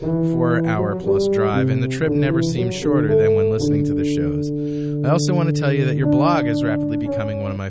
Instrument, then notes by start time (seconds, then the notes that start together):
tuba
0.02 E3
0.76 F#3
1.05 G3
1.53 C3
2.06 D3
2.28 E3
2.56 F#3
2.83 D3
3.07 A3
3.59 D3
6.02 D4
7.04 C#4